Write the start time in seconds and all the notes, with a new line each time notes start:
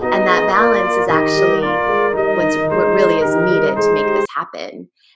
0.00 B3 D#4 F#4 D#5
0.25 G#4
0.50 A#3 F4 A#4 D5
1.08 D#3 G4 D#5
1.35 G3
1.61 A#3 F4 D5
1.86 G#3
2.12 G3 D#4 D#5
2.39 D#3
2.69 G#3 C5
2.95 G#4
3.20 D#3 G4 A#4
3.47 G3 A#4
3.74 G#3 G#4 C5
4.02 G4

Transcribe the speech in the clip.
And that balance is actually what's what really is needed to make this happen.